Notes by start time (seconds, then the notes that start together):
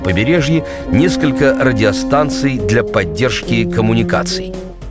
0.00 C#4
0.87 C4
2.56 G#3
3.46 F3
4.28 F#3